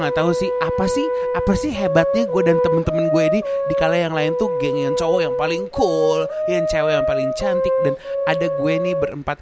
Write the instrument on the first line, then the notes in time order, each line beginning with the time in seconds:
horn
0.00 B4
1.72 C#5
2.27 B4
2.84 D#5
3.41 C#5
4.01 B4
5.72 C#5
6.28 D#5
7.39 C5
8.01 C#5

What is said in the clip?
nggak tahu sih apa sih apa sih hebatnya gue dan temen-temen gue ini di kala yang lain tuh geng yang cowok yang paling cool, yang cewek yang paling cantik dan ada gue nih berempat